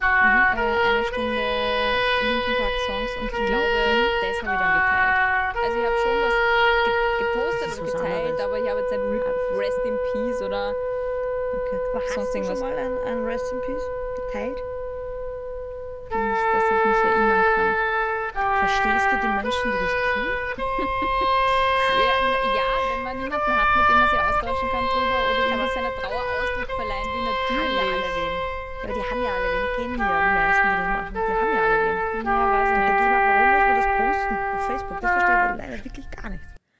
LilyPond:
\new Staff \with { instrumentName = "oboe" } { \time 4/4 \tempo 4 = 54 fis'8 ais'8 b'2 ais'4 | fis'4 ais'2 b'4~ | b'1~ | b'2~ b'8 a'4.~ |
a'8 g'4 b'4 c''4.~ | c''4 d''4 c''4. b'8 | c''2 b'4 g'4 | a'4 g'2~ g'8 f'8 | }